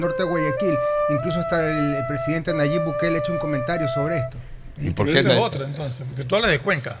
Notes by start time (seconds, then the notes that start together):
0.00 C5
0.56 D5
1.17 E5
2.46 D5
3.68 E5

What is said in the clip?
norte de Guayaquil. Incluso hasta el, presidente Nayib Bukele ha hecho un comentario sobre esto. ¿Y por qué? esa es otra, entonces, porque tú hablas de Cuenca.